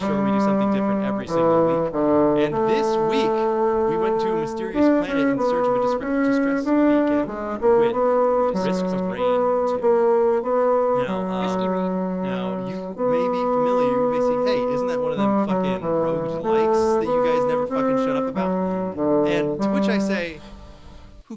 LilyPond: \new Staff \with { instrumentName = "bassoon" } { \time 4/4 \tempo 4 = 95 g2 e4 d4 | a2.~ a8 d'8 | cis'8 b4 cis'4 d'4 gis8 | ais8 b4 fis4 b4 ais8~ |
ais8 b4 fis2~ fis8~ | fis8 b2.~ b8 | g8 fis8 e4 a4 b4 | c'4 fis4 d4 g4 | }